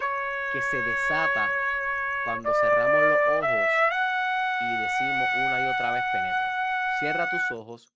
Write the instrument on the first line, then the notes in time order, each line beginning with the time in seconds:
trumpet
0.00 C#5
2.44 D5
3.41 E5
3.90 F#5